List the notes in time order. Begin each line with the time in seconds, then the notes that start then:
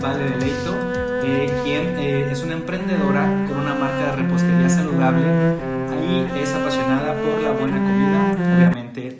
0.00 B3
2.78 G3
3.49 C4
4.18 F3
4.90 E3
5.58 C3
6.28 C4
6.98 A3
7.69 G3
8.37 F3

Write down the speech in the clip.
Vale Deleito, eh, quien eh, es una emprendedora con una marca de repostería saludable. Ahí es apasionada por la buena comida, obviamente